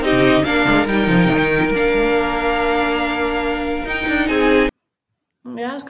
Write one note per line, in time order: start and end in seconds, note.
0.00 0.43 C4
0.00 0.45 D#4
0.00 0.44 G4
0.00 0.44 D#5
0.44 0.66 A#3
0.44 0.86 D4
0.44 4.27 A#4
0.44 0.86 F5
0.68 0.87 G#3
0.86 1.07 G3
0.86 1.71 D#4
0.86 1.71 G5
1.07 1.28 F3
1.30 1.71 D#3
1.71 3.84 A#3
1.71 3.86 D4
1.71 3.88 F5
3.84 4.05 D#4
3.84 4.69 D#4
3.84 4.27 G5
4.07 4.28 D4
4.27 4.69 C4
4.27 4.69 G#4
4.27 4.69 G#5